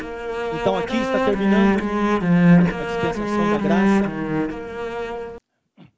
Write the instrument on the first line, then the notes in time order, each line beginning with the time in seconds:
cello
0.00 A#3
0.88 C4
1.34 G3
1.79 G#3
2.21 F3
2.71 A#3
3.15 G#3
3.59 G3
4.04 D#3
4.49 A#3